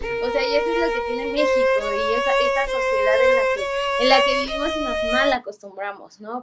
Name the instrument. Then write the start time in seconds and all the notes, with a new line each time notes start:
violin
0.02 A#4
1.36 C5
1.80 C#5
2.67 C5
3.56 C#5
4.47 D#5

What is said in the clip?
O sea, y eso es lo que tiene México y esa, esa sociedad en la, que, en la que vivimos y nos mal acostumbramos, ¿no?